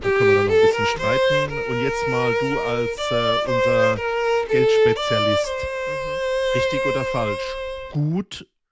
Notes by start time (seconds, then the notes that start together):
0.02 G4
0.48 A4
0.72 A#4
0.98 C5
1.48 A#4
2.97 D5
3.46 C5
3.96 A#4
4.49 A4
4.96 D5
5.44 C5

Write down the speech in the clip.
Da können wir dann noch ein bisschen streiten. Und jetzt mal du als äh, unser Geldspezialist. Mhm. Richtig oder falsch? Gut